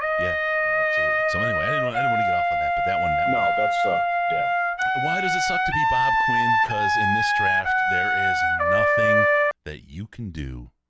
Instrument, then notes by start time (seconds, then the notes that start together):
trumpet
0.00 D#5
1.93 F5
4.77 F#5
5.71 A5
6.68 G#5
7.64 F#5
8.59 D5